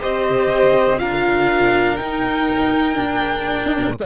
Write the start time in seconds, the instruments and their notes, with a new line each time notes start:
0.00 cello C4, viola G4, violin C5 D#5
0.97 cello D4, viola F4, violin A#4 F5
1.96 viola D#4, cello D#4, violin G5
2.93 viola D4, cello D4